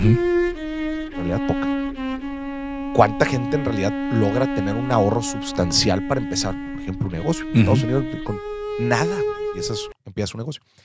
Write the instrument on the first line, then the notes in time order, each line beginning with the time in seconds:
viola
0.03 F4
0.54 D#4
1.12 C#4
1.95 C4
2.20 C#4
7.17 D#4
8.25 G#4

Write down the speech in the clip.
Ujú. realidad poca. ¿Cuánta gente en realidad logra tener un ahorro sustancial para empezar, por ejemplo, un negocio? En Estados Unidos, con nada, güey, empiezas, empiezas un negocio.